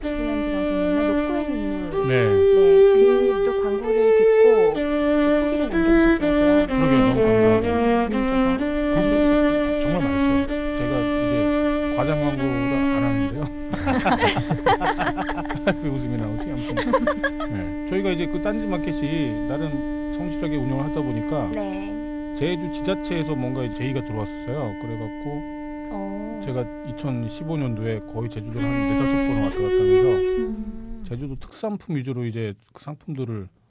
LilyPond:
\new Staff \with { instrumentName = "viola" } { \time 4/4 \tempo 4 = 63 d'2 g'2 | a'4 d'4 e'8 d'8 c'8 a8 | ais8 c'8 d'4. cis'8 d'4~ | d'4 cis'4 d'2~ |
d'1~ | d'1~ | d'1~ | d'2 cis'4 fis'4 | }